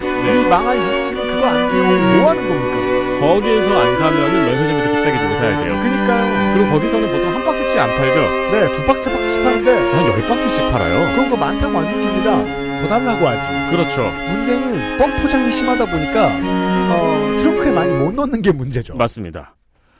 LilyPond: <<
  \new Staff \with { instrumentName = "violin" } { \time 4/4 \tempo 4 = 106 b'4 cis''4 d''4 cis''4 | b'2 d''4 e''4 | fis''2 g''2 | dis''1 |
f''4 cis''4 dis''4 f''4 | dis''2 f''2~ | f''2 gis''4. fis''8 | f''4 dis''2 cis''4 | }
  \new Staff \with { instrumentName = "violin" } { \time 4/4 fis'2~ fis'8 b'4 ais'8 | fis'2 b'4. a'8~ | a'2 b'2 | c''1~ |
c''4 ais'4 gis'2~ | gis'1~ | gis'1~ | gis'4 ais'4 gis'2 | }
  \new Staff \with { instrumentName = "viola" } { \time 4/4 d'4 cis'4 b4 fis'8 e'8 | d'2 fis'4 e'4 | d'1 | e'8 f'8 g'2. |
f'2 dis'4 cis'4~ | cis'4 c'4 cis'2~ | cis'2 dis'8 cis'16 dis'4~ dis'16 | cis'4. c'16 ais16 c'4 f'4 | }
  \new Staff \with { instrumentName = "cello" } { \time 4/4 b4 ais4 b4 fis4 | b,2 b4 cis'4 | d'4 d4 g2 | c'1 |
a4 ais4 c'4 cis'4 | gis2 cis2~ | cis4 cis'4 c'2 | cis'4 fis4 gis4 cis4 | }
>>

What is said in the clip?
네. 이 망할 육지는 그거 안 들여오고 뭐 하는 겁니까? 거기에서 안 사면은 면세점에서 비싸게 주고 사야 돼요. 그니까요. 그리고 거기서는 보통 한 박스씩 안 팔죠. 네, 두 박스, 세 박스씩 파는데. 한 열 박스씩 팔아요. 그런 거 많다고 안 느낍니다. 더 달라고 하지. 그렇죠. 문제는 뻥 포장이 심하다 보니까 어 트렁크에 많이 못 넣는 게 문제죠. 맞습니다.